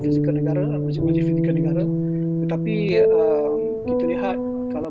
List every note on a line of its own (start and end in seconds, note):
0.00 0.97 D3
0.99 2.90 E3
2.90 3.84 A3
3.84 4.81 B3